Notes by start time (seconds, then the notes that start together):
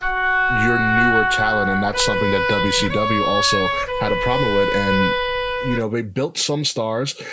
0.00 F#4
1.93 B4
2.89 C#5
3.87 B4